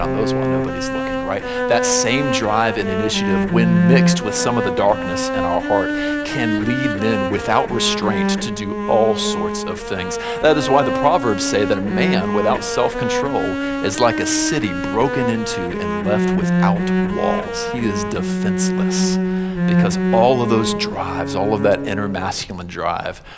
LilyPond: \new Staff \with { instrumentName = "cello" } { \time 4/4 \tempo 4 = 86 c4 c'4 b4 c'8 ais8 | a8 g8 f4 b4 c'4 | d'4 dis'8 d'8 c'8 ais8 gis8 g8 | gis2 ais4 c'4 |
cis'4 fis8 gis8 ais8 b8 cis'4 | dis'4 cis'8 b8 ais8 gis8 fis8 f8 | fis8 gis8 ais8 gis8 fis2 | f8 fis8 gis4 cis2 | }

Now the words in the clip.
on those while nobody's looking, right? That same drive and initiative, when mixed with some of the darkness in our heart, can lead men without restraint to do all sorts of things. That is why the Proverbs say that a man without self control is like a city broken into and left without walls. He is defeated defenseless because all of those drives, all of that inner masculine drive,